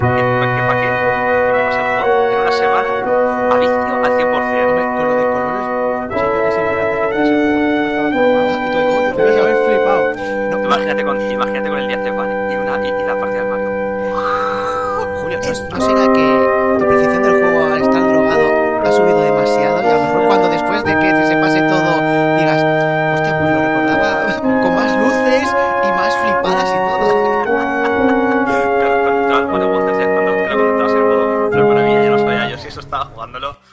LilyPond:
<<
  \new Staff \with { instrumentName = "trumpet" } { \time 4/4 \tempo 4 = 59 dis''4. e''8 fis''4 dis''4~ | dis''2 e''4 fis''4 | g''4 fis''4 g''2~ | g''2.~ g''8 dis''8~ |
dis''8 d''4 dis''4 f''4.~ | f''8 g''2.~ g''8 | gis''2 ais''4 fis''4 | f''4 dis''2 f''4 | }
  \new Staff \with { instrumentName = "horn" } { \time 4/4 b'2 cis''4 b'4~ | b'2 a'2 | b'4 c''4 b'2~ | b'2.~ b'8 g'8~ |
g'2~ g'8 c''4 ais'8~ | ais'1 | c''4 cis''2 ais'4 | gis'4 ais'4 gis'2 | }
  \new Staff \with { instrumentName = "trombone" } { \time 4/4 fis'1~ | fis'2 e'4 d'4~ | d'1~ | d'2.~ d'8 c'8~ |
c'8 g'4 dis'2 d'8~ | d'8 dis'2.~ dis'8~ | dis'4 f'4 fis'4 cis'4~ | cis'2 c'4 gis4 | }
  \new Staff \with { instrumentName = "tuba" } { \time 4/4 b,4 b4 ais4 b4~ | b2 cis'4 d'4 | b4 a4 g2~ | g2.~ g8 c'8~ |
c'8 b4 c'8 ais8 gis4 ais8~ | ais8 dis2~ dis8 dis'8 cis'8 | c'4 cis'4 fis8 gis8 ais8 c'8 | cis'4 fis4 gis4 cis4 | }
>>